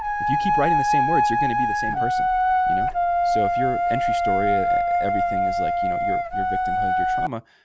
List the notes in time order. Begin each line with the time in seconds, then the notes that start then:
0.00 G#5
1.93 F#5
2.93 F5
6.30 F#5